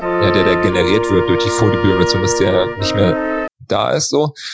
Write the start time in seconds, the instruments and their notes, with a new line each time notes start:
0.00 bassoon F3, clarinet F4, oboe A4, flute D#5
0.68 bassoon A#3, oboe A#4, flute D5
2.76 bassoon C4, clarinet D#4, flute D#5
3.14 oboe A4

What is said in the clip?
ja, der da generiert wird durch die Photobiomation, dass der nicht mehr da ist, so.